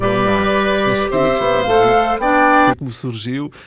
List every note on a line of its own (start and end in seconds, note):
0.00 1.09 G3
0.00 1.65 G4
0.00 1.10 B4
0.00 1.08 D5
1.10 1.38 C4
1.10 2.21 C5
1.10 1.62 E5
1.38 1.66 B3
1.62 2.18 A3
1.62 2.21 A4
1.62 2.17 F5
2.18 2.73 B3
2.18 2.74 D4
2.18 2.74 D5
2.18 2.74 G5